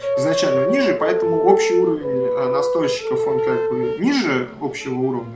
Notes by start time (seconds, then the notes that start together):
0.00 C#5
0.98 A4
2.00 B4
3.01 A4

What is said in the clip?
Изначально он ниже, поэтому общий уровень э, настольщиков, он как бы ниже общего уровня